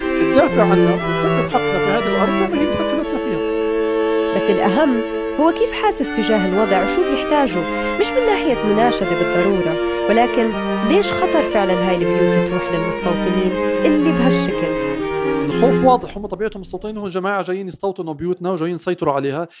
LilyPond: <<
  \new Staff \with { instrumentName = "violin" } { \time 4/4 \tempo 4 = 120 c''4. d''8 e''4 f''4 | e''4 d''4 cis''2~ | cis''1 | fis''4 f''4 dis''4 f''4~ |
f''4 dis''4 f''4 d''4~ | d''4 dis''4 f''8 dis''8 d''4 | c''4 cis''4 dis''4 c''4 | cis''4 c''4 ais'4 gis'4 | }
  \new Staff \with { instrumentName = "violin" } { \time 4/4 g'4 a'4 b'8 cis''8 d''4~ | d''8 cis''8 b'4 a'2~ | a'1~ | a'4 g'2 c''4 |
ais'2 c''4 ais'4~ | ais'2 c''4 ais'4 | a'4 ais'2 gis'4~ | gis'2 g'4 f'4 | }
  \new Staff \with { instrumentName = "viola" } { \time 4/4 e'4 f'4 g'4 a'4 | ais'8 e'8 f'8 e'2~ e'8~ | e'1 | d'2 dis'2 |
d'4 g'4 f'2~ | f'4 g'4 f'2~ | f'2 dis'2 | cis'4 dis'4. cis'8 c'4 | }
  \new Staff \with { instrumentName = "cello" } { \time 4/4 c'4 f4 e4 d4 | g4 gis4 a2~ | a1 | d'4 b4 c'8 ais8 gis4 |
ais4 dis4 a4 ais4~ | ais8 a8 g4 a4 ais4 | f4 ais8 gis8 g4 gis8 g8 | f4 dis8 cis8 dis4 f4 | }
>>